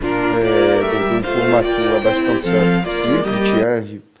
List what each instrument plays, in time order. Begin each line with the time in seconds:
0.00 cello A#2, viola D4, violin F4 A#4
0.39 cello A#3, viola F4, violin A#4 D5
0.80 cello A3, viola G4, violin E5
1.03 cello G3
1.21 cello A3, viola F4, violin C5 F5
1.61 cello A#3, violin D5 G5
2.02 cello C4, viola E4, violin C5
2.27 violin G4
2.41 cello F3, viola C4, violin A4 F5
2.84 cello A#3, viola A#3, violin F4 D5
3.04 cello G#3
3.23 cello G3, violin G4 D#5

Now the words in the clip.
eh, dunque un formato abbastanza semplice, eh,